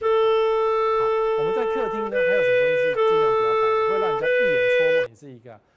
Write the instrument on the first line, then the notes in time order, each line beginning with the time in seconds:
clarinet
0.01 A4
2.12 B4
2.95 A4
4.21 B4